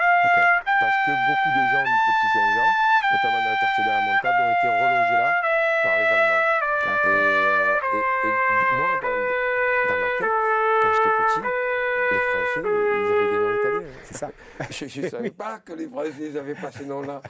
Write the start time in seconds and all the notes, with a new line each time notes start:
0.00 F5
0.65 G5
1.84 A5
3.02 G5
4.24 F5
5.42 E5
6.61 D5
7.82 C5
9.02 B4
10.22 A4
11.43 B4
12.64 G#4